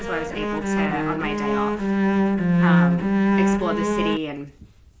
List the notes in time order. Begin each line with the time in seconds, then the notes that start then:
0.00 A#3
0.34 G#3
0.62 G3
0.89 D#3
1.22 G#3
1.78 G3
2.38 F3
3.01 G3
3.60 G#3